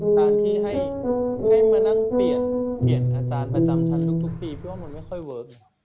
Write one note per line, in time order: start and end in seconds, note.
0.00 0.70 G#3
0.72 1.03 C#4
1.03 1.38 B3
1.41 2.10 A3
2.10 2.80 B3
2.81 3.51 B2
3.53 4.23 E3